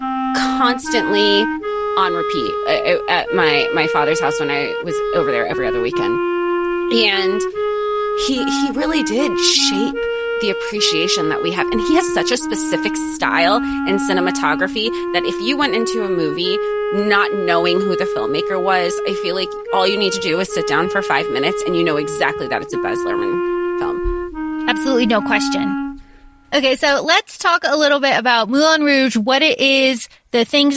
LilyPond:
\new Staff \with { instrumentName = "clarinet" } { \time 4/4 \tempo 4 = 74 c'4 dis'4 gis'2 | ais'2 gis'8. fis'8 f'8.~ | f'8. fis'8 gis'4 cis'8 dis'8 f'8 cis'16~ | cis'16 ais'4 gis'4 f'4 dis'8.~ |
dis'16 cis'2 f'4 fis'8.~ | fis'16 gis'2.~ gis'8.~ | gis'16 ais'4 gis'2~ gis'8. | f'2 dis'4 cis'4 | }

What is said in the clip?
constantly on repeat uh, at my my father's house when I was over there every other weekend, and he he really did shape the appreciation that we have and he has such a specific style in cinematography that if you went into a movie not knowing who the filmmaker was i feel like all you need to do is sit down for five minutes and you know exactly that it's a baz luhrmann film Absolutely no question. Okay, so let's talk a little bit about Moulin Rouge, what it is, the things